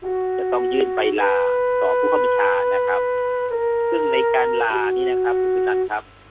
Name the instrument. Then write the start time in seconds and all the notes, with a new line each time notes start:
horn
0.02 F#4
1.18 B4
3.50 A#4
4.71 F#4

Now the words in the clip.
จะต้องยื่นใบลาต่อผู้ข้าบัญชานะครับซึ่งในการลานี่นะครับคุณนันครับ